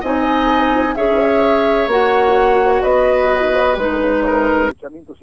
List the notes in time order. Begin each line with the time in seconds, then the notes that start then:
0.00 C4 D#4 D#5 G#5
0.95 C#4 G#4 C#5 E5
1.87 A#3 F#4 F#5
2.82 B3 B4 D#5
3.76 G#3 D#4 B4
4.26 A#4